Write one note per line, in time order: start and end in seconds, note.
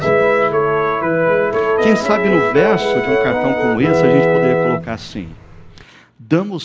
0.00 0.51 G#3
0.00 3.31 E4
0.00 0.50 B4
0.00 0.50 E5
0.50 1.01 A3
0.50 1.00 A4
0.50 1.01 C#5
1.01 1.26 E3
1.01 1.50 B4
1.01 1.52 B4
1.26 1.52 G#3
1.50 1.78 A3
1.50 2.00 A4
1.50 1.77 C#5
1.77 2.01 B3
1.77 2.02 D#5
2.01 2.27 C#4
2.01 2.53 G#4
2.01 2.54 E5
2.27 2.52 B3
2.53 2.79 A3
2.53 2.78 C#5
2.53 3.80 F#5
2.79 3.04 G#3
2.79 3.04 B4
3.05 3.28 A3
3.05 3.29 C#5
3.28 3.78 B3
3.28 3.79 D#4
3.28 3.54 B4
3.56 3.79 A4
3.79 4.80 E3
3.79 4.80 B3
3.79 4.80 G#4
3.79 4.84 E5